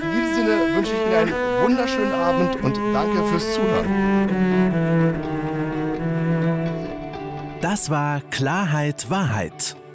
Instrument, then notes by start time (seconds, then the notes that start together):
cello
0.00 E4
0.83 A3
1.30 B3
1.71 C4
2.59 G#3
3.40 A3
3.85 G3
4.30 F#3
4.71 E3
5.15 D#3
5.98 E3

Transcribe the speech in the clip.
In diesem Sinne wünsche ich Ihnen einen wunderschönen Abend und danke fürs Zuhören. Das war Klarheit Wahrheit,